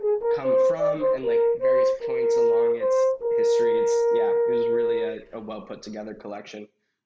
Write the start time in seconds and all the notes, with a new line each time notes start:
0.00 G#4
0.21 A#4
0.41 C5
0.78 D5
1.00 C5
1.23 A#4
1.59 C5
2.00 A#4
2.79 C5
3.21 A#4